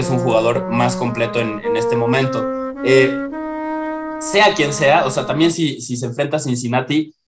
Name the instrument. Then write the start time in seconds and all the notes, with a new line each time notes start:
bassoon
0.00 F3
0.54 F#3
1.05 G#3
1.62 A#3
2.19 C4
2.74 C#4
3.30 D#4
4.39 G#3